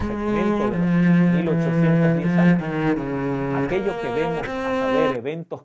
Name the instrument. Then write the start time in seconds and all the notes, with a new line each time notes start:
cello
0.00 G#3
0.72 F3
1.48 E3
2.23 F3
2.59 D#3
2.96 C#3
3.69 A#3
4.45 C4